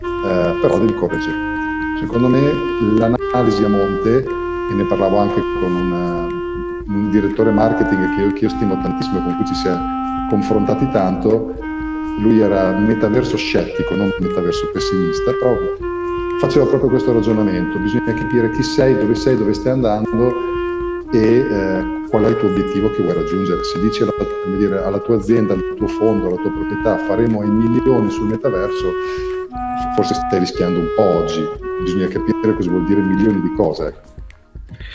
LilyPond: \new Staff \with { instrumentName = "clarinet" } { \time 4/4 \tempo 4 = 57 f'4 dis'4 f'4 g'4 | f'2~ f'8 dis'8 d'4 | c'2. dis'4~ | dis'4 ais'8 gis'8 g'4 f'4 |
dis'2. f'4 | dis'4 gis'2. | fis'8 e'8 dis'4 e'4 fis'4 | b4 gis'4 fis'8 e'8 dis'4 | }